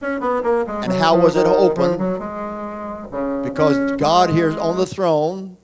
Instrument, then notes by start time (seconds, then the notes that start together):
bassoon
0.01 C#4
0.20 B3
0.43 A#3
0.66 G#3
0.85 F#3
1.11 F3
1.32 D#3
1.75 F3
1.98 F#3
2.18 G#3
3.11 C#3
3.53 C#4
4.00 G#3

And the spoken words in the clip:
And how was it open? Because God here is on the throne.